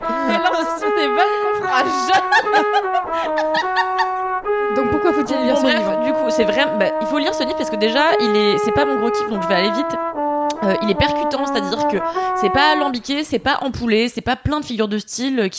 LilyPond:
\new Staff \with { instrumentName = "trombone" } { \time 4/4 \tempo 4 = 148 e'2 gis'2 | fis'2 gis'4 fis'8 e'8 | dis'4 fis'2 gis'4~ | gis'4 dis'2.~ |
dis'1 | gis'2. e'4~ | e'4 d'4 e'4 d'4 | cis'4 d'8 e'8 fis'2 | }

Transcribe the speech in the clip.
Elle anticipe des vannes qu'on fera jamais. Donc pourquoi faut-il lire bon, ce bref, livre? du coup, c'est vrai. bah, il faut lire ce livre parce que déjà, il est, c'est pas mon gros kiff, donc je vais aller vite. Euh, il est percutant, c'est-à-dire que c'est pas alambiqué, c'est pas empoulé, c'est pas plein de figures de style euh, qui